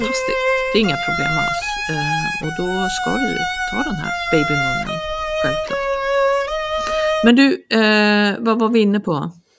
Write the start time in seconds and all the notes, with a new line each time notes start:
0.00 C5
0.83 F5
1.61 G#5
2.43 F#5
4.03 F5
4.86 D#5
5.69 C#5
6.47 D#5